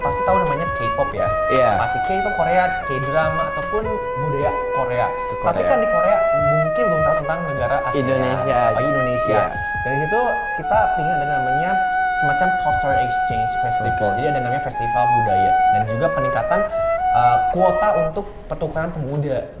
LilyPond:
\new Staff \with { instrumentName = "flute" } { \time 4/4 \tempo 4 = 106 b'4 cis''4 dis''4 fis''4~ | fis''4 cis''4.~ cis''16 b'4~ b'16~ | b'4.~ b'16 dis''4 e''4 dis''16~ | dis''8. cis''2 dis''4~ dis''16~ |
dis''8. gis''2 fis''4~ fis''16~ | fis''1~ | fis''2 gis''4 fis''4 | cis''4 dis''8 e''8 fis''4 dis''4 | }